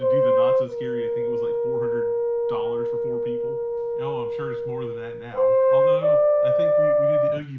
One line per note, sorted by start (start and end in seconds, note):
0.00 0.68 C5
0.68 5.33 A#4
5.33 6.01 C5
6.01 7.39 D5